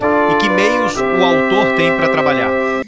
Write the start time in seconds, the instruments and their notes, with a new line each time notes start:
0.00 tuba D4, trombone F4, horn A4, trumpet D5
0.45 horn B4
0.94 tuba C4, trombone G4, horn C5, trumpet E5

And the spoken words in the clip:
e que meios o autor tem para trabalhar?